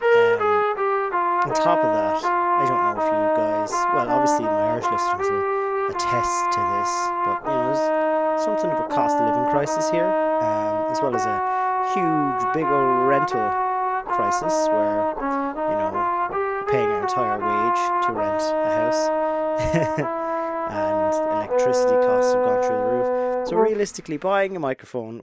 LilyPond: \new Staff \with { instrumentName = "trombone" } { \time 4/4 \tempo 4 = 81 ais'8 gis'8 g'8 f'8 dis'4 f'4 | dis'4 f'8 d'8 dis'8 f'8 g'4 | f'2 dis'2 | d'4 dis'2 fis'4~ |
fis'4 f'4 fis'4 f'8 dis'8~ | dis'8 cis'8 dis'8 f'8 g'8 gis'8 fis'8 f'8~ | f'8 dis'2~ dis'8 e'4 | dis'4 b2~ b8. a16 | }